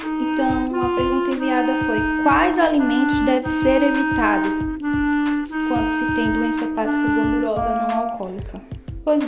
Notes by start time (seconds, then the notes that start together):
0.00 D#4
0.70 F4
1.36 D#4
2.76 D4
3.41 D#4
4.79 D4
5.48 D#4
6.81 D4
7.52 A#3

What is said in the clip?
Então a pergunta enviada foi: quais alimentos devem ser evitados quando se tem doença hepática gordurosa não alcoólica? Pois